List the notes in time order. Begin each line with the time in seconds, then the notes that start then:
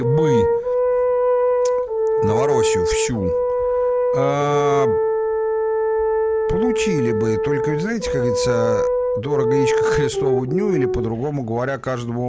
0.00 A#4
0.62 B4
1.87 A4
3.13 B4
4.37 A4
7.99 B4
9.23 A4
10.12 G4
10.47 F#4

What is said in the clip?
бы Новороссию всю. Э, получили бы. Только, знаете, как говорится, дорого яичко Христову дню, или, по-другому говоря, каждому